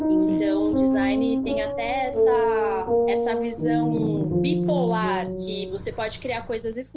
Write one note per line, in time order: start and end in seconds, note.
0.00 0.71 D#4
0.72 1.43 C4
1.46 2.14 C#4
2.14 2.85 A3
2.87 3.57 A#3
3.57 4.29 D#3
4.30 5.01 F3
5.01 5.73 F#3